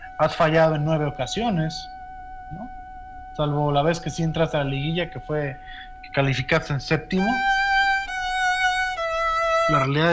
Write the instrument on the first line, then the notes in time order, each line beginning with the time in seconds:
violin
0.00 F#5
7.17 G5
8.07 F#5
8.96 E5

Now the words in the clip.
has fallado en nueve ocasiones, ¿no? salvo la vez que sí entraste a la liguilla, que fue que calificaste en séptimo. La realidad